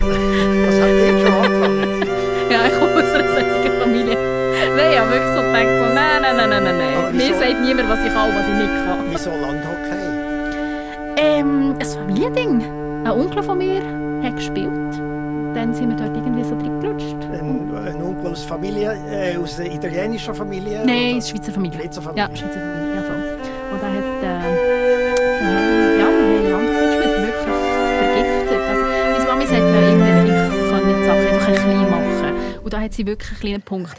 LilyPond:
<<
  \new Staff \with { instrumentName = "violin" } { \time 4/4 \tempo 4 = 59 d''2 f''2 | e''2. g''4~ | g''4 fis''2.~ | fis''1~ |
fis''1~ | fis''1 | g''2 fis''4 f''4 | e''4 d''8 e''16 f''16 d''2 | }
  \new Staff \with { instrumentName = "violin" } { \time 4/4 b'2 d''2 | c''2. a'4~ | a'1~ | a'1~ |
a'1~ | a'1 | b'4 a'2 g'4~ | g'4 a'4 g'4. f'8 | }
  \new Staff \with { instrumentName = "viola" } { \time 4/4 g'1~ | g'2. e'4~ | e'4 d'2.~ | d'1~ |
d'1~ | d'1~ | d'4 e'4 d'2 | c'2. b4 | }
  \new Staff \with { instrumentName = "cello" } { \time 4/4 g2 b,2 | c2 c'4 cis'4~ | cis'4 d'2 d4~ | d1~ |
d1~ | d2 d'4 c'4 | b4 cis'4 d'4 b4 | c'4 f4 g2 | }
>>